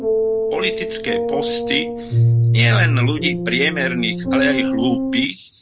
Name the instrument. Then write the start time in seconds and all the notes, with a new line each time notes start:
tuba
0.00 A3
1.06 A#3
2.10 A#2
3.19 F3
4.24 C4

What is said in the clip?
politické posty nielen ľudí priemerných, ale aj hlúpych.